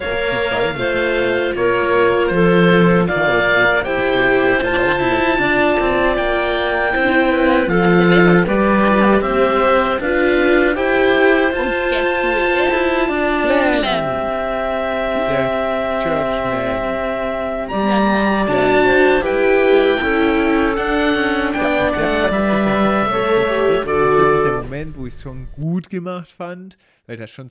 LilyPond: <<
  \new Staff \with { instrumentName = "oboe" } { \time 4/4 \tempo 4 = 78 f''2 cis''4 c''4 | f''4 g''4 a''2 | g''2 f''4 d''4 | e''4 f''4 g''4 a''4~ |
a''2 g''2~ | g''2. ais''4 | a''4 g''2 fis''4 | g''8 fis''8 e''2 d''4 | }
  \new Staff \with { instrumentName = "clarinet" } { \time 4/4 cis''4 c''4 ais'4 a'4 | d''4 c''2 d''4~ | d''4 c''8 b'8 a'4 b'4 | c''4 b'4 c''2~ |
c''4 d''4 e''2~ | e''2. d''4~ | d''8 c''8 b'4 a'2 | d''2 cis''4 a'4 | }
  \new Staff \with { instrumentName = "viola" } { \time 4/4 ais'4 f'2.~ | f'4 g'4 f'2~ | f'4 e'4 f'4 g'4~ | g'4 f'4 g'4 f'4~ |
f'2 g'2~ | g'1 | fis'4 g'4 e'4 d'4~ | d'4 b'4 a'8 g'8 fis'4 | }
  \new Staff \with { instrumentName = "cello" } { \time 4/4 ais4 a4 ais4 f4 | ais4 e'4 f'8 e'8 d'8 c'8 | ais4 c'4 f4 g4 | c'4 d'4 e'4 f'4~ |
f'8 e'8 d'4 c'2~ | c'2. g4 | d'4 e'4 cis'4 d'8 cis'8 | b8 a8 g4 a4 d4 | }
>>